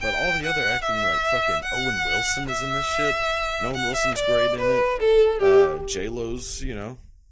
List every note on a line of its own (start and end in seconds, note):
0.00 0.42 G5
0.43 0.81 F#5
0.81 1.62 E5
1.62 2.45 F#5
2.48 3.73 E5
3.74 3.93 F#5
3.93 4.14 E5
4.15 4.57 D5
4.57 4.99 B4
4.99 5.38 A4
5.38 5.80 G4